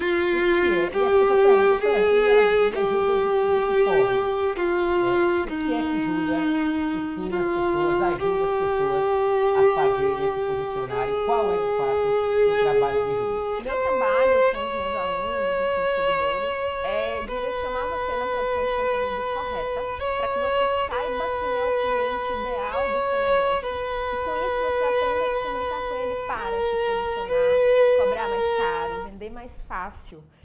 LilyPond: \new Staff \with { instrumentName = "violin" } { \time 4/4 \tempo 4 = 66 f'4 g'4 gis'4 g'4~ | g'4 f'4 dis'2 | f'4 g'2. | gis'2. c''4 |
cis''2. b'4~ | b'2 cis''4 b'4~ | b'4 cis''4 b'2~ | b'4 ais'4 b'4 ais'4 | }